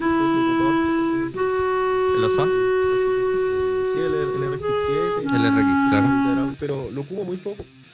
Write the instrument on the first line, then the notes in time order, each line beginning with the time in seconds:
clarinet
0.00 E4
1.34 F#4
4.60 G#4
5.22 C#4